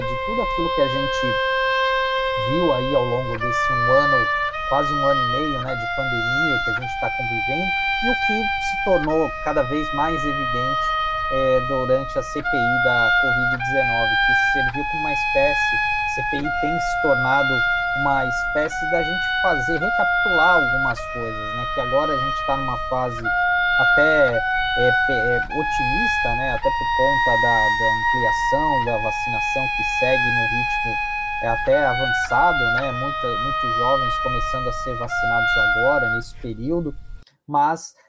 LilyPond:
\new Staff \with { instrumentName = "oboe" } { \time 4/4 \tempo 4 = 53 c''2. d''4 | dis''4 f''4 g''2 | dis''2. f''4 | g''4 gis''4. f''4.~ |
f''8 fis''4 f''4 dis''4.~ | dis''8 f''4 fis''4 gis''4 ais''8~ | ais''4. gis''2~ gis''8 | fis''8 f''8 dis''2 f''4 | }